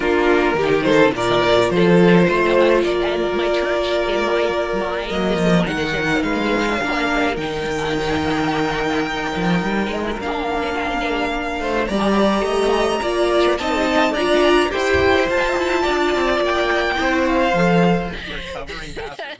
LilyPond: <<
  \new Staff \with { instrumentName = "violin" } { \time 4/4 \tempo 4 = 106 ais'4. c''8 d''4 c''4~ | c''4 d''2.~ | d''4 dis''4 fis''4 f''4~ | f''4 g''2.~ |
g''2 f''2~ | f''4 ais''2. | a''4 ais''4 g''4 a''4~ | a''4 g''4. f''4. | }
  \new Staff \with { instrumentName = "violin" } { \time 4/4 f'4 g'8 a'8 ais'4 a'4 | c''4 ais'2.~ | ais'2. b'4 | ais'1~ |
ais'1~ | ais'8 c''8 d''4 dis''4 d''4 | dis''4 d''4 c''2 | d''2 c''2 | }
  \new Staff \with { instrumentName = "viola" } { \time 4/4 d'4 dis'4 f'2~ | f'1~ | f'4 ais4 dis'2 | d'4 dis'2.~ |
dis'2 d'2~ | d'4 g'2 f'4 | dis'4 f'4 g'4 f'4~ | f'2 e'4 a'4 | }
  \new Staff \with { instrumentName = "cello" } { \time 4/4 ais4 dis4 ais,4 f4 | a4 ais2.~ | ais4 fis8 f8 dis4 gis4 | ais4 dis2.~ |
dis8 f8 g8 gis8 ais2~ | ais8 a8 g4 a4 ais4 | c'4 d'4 e'4 f'8 e'8 | d'8 c'8 ais4 c'4 f4 | }
>>